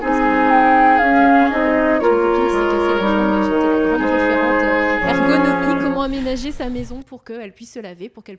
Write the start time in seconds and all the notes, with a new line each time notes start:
0.00 C4 D#4 G#4 G#5
0.50 G5
0.98 C#4 F5
1.50 C4 D#4 D#5
1.99 A#3 F4 A#4 C#5
2.51 G#3
2.99 G3 D#4
3.48 D#3
3.98 G#3 G#4 C5
4.99 F3 C#4 C#5